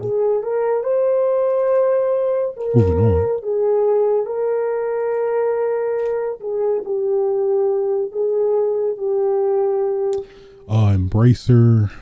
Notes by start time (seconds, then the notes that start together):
0.00 G#4
0.42 A#4
0.83 C5
2.56 A#4
3.42 G#4
4.25 A#4
6.40 G#4
6.85 G4
8.11 G#4
8.97 G4